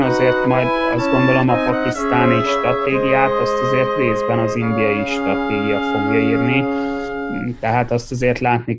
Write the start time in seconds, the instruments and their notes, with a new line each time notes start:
0.00 bassoon D#4, clarinet F#4, saxophone B4, oboe F#5
0.48 clarinet E4, bassoon E4, oboe G#5
0.96 bassoon C#4, saxophone C#5, oboe A5
1.47 bassoon C4, clarinet D#4, saxophone D#5, oboe G#5
1.72 oboe F#5
1.93 bassoon C#4, clarinet G#4, saxophone C#5, oboe E5
2.17 saxophone C5
2.43 bassoon C#3, saxophone C#5
2.89 bassoon G#3, saxophone C5, oboe D#5
4.58 bassoon C#3, saxophone C#5, oboe F5
5.04 clarinet C#4, saxophone G#4
6.04 bassoon C#4
6.48 bassoon C#3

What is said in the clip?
azért majd azt gondolom a pakisztáni stratégiát, azt azért részben az indiai stratégia fogja írni, tehát azt azért látni